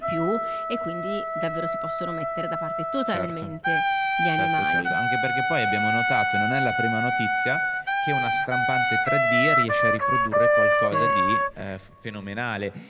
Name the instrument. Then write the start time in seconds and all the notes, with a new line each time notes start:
trumpet
0.00 E5
3.63 G5
4.84 F#5
7.86 G5
8.50 F#5
9.06 E5
9.68 D5
9.99 C#5
10.32 D5
10.92 C#5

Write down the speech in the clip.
più e quindi davvero si possono mettere da parte totalmente Certo. gli Certo, animali. certo. Anche perché poi abbiamo notato, e non è la prima notizia, che una stampante 3D riesce a riprodurre qualcosa Sì. di eh, fenomenale